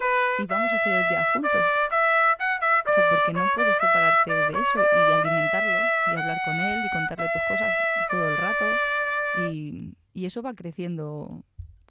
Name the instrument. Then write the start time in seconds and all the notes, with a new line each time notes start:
trumpet
0.00 B4
0.49 E5
1.42 D5
1.90 E5
2.39 F#5
2.60 E5
2.86 D5
3.34 C#5
3.57 D5
3.79 E5
4.28 D5
4.53 C#5
4.76 D5
5.24 E5
6.16 F#5
7.18 E5
8.08 D5